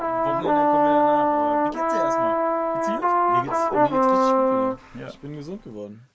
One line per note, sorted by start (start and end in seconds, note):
0.00 0.43 E4
0.46 1.73 D4
1.73 3.01 E4
3.01 3.45 F4
3.50 3.72 E4
3.73 3.90 D4
3.90 4.77 C4